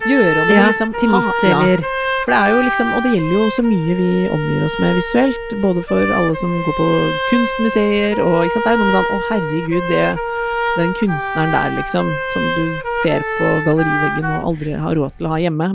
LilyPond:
\new Staff \with { instrumentName = "oboe" } { \time 4/4 \tempo 4 = 133 a'2 ais'2 | c''4 g'2 c''4 | ais'1~ | ais'4 d''4 c''2~ |
c''2 ais'2~ | ais'4. c''4 ais'4.~ | ais'8 g'2 c''4.~ | c''8 ais'8 a'4. g'4 fis'8 | }